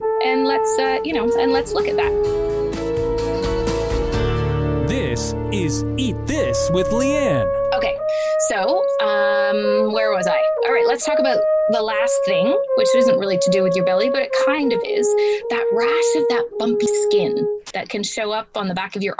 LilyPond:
\new Staff \with { instrumentName = "horn" } { \time 4/4 \tempo 4 = 109 a'2 ais'4 gis'4~ | gis'4 ais'2.~ | ais'2.~ ais'8 cis''8~ | cis''2~ cis''8 dis''4 cis''8~ |
cis''4. c''8 cis''8 dis''8. ais'8. | dis''4. cis''4. c''4 | cis''2 c''8 ais'8 gis'4 | ais'2 gis'2 | }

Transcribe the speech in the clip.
and let's, uh, you know, and let's look at that. This is Eat This with Leanne. Okay, so um, where was I? All right, let's talk about the last thing, which isn't really to do with your belly, but it kind of is that rash of that bumpy skin that can show up on the back of your